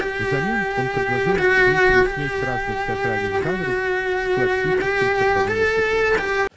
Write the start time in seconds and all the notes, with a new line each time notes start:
0.00 G4
1.38 F#4
2.05 G4
3.42 F#4
4.81 G4
5.48 A4
6.18 G4